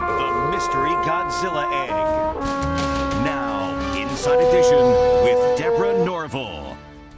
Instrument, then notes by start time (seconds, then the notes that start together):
trombone
0.00 F4
1.88 D#4
2.37 C#4
4.20 B3
5.60 A#3